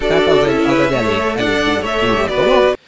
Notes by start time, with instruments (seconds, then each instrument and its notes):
0.00 cello D4, viola F#4, violin A4 D5
0.44 cello C#4, viola E4, violin E5
0.68 violin B4
0.90 cello A3, viola A4, violin C#5
1.37 cello D4, violin D5 F#5
1.80 cello A3, violin C#5 E5
2.07 viola G4
2.28 cello B3, viola F#4, violin B4 D5